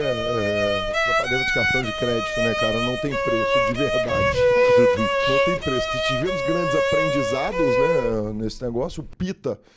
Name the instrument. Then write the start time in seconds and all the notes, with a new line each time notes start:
violin
0.00 D#5
0.93 E5
1.23 F#5
1.83 D#5
3.11 C#5
3.75 D#5
4.07 C#5
4.34 B4
4.96 C#5
5.61 D#5
6.25 C#5
7.51 B4